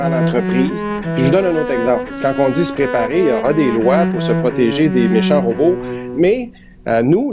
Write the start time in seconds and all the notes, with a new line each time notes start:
0.00 E3
0.36 F#3
0.68 G#3
1.04 E3
1.37 B3
2.08 C#4
2.78 B3
3.11 A3
3.46 G#3
3.81 F#3
4.14 E3
4.50 C#3
4.82 F#3
5.54 B2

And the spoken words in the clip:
en entreprise. Puis je vous donne un autre exemple. Quand on dit se préparer, il y aura des lois pour se protéger des méchants robots, mais euh, nous,